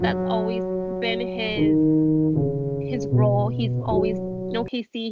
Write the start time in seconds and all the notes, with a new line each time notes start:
0.00 F#3
1.56 D#3
2.35 C#3
3.11 B2
3.90 F#3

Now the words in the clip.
that's always been his his role. He's always you know KC,